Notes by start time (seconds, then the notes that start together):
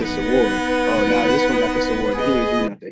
0.00 B3 D#4 B4 F#5
2.12 G#4 D#5